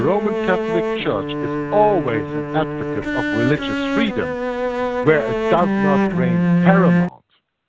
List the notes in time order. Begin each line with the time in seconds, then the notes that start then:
0.00 A3
0.99 D3
3.04 D4
3.58 C#4
4.07 B3
5.07 A3
5.59 G3
6.11 F3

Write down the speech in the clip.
Roman Catholic Church is always an advocate of religious freedom where it does not reign paramount.